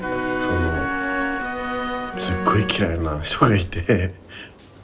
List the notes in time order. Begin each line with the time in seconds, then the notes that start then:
0.00 B2 D#4 F#4 B4
0.70 A#3 C#4 C#5
1.40 B3 D#5
2.12 F#3 A#3 C#5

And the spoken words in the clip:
そのすっごい嫌いな人がいて